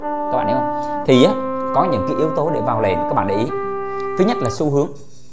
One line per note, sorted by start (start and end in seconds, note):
0.00 1.07 D4
1.10 2.44 C4
2.44 3.48 D4
3.48 4.55 G4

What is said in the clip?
Các bạn hiểu không? Thì á, có những cái yếu tố để vào lệnh các bạn để ý. Thứ nhất là xu hướng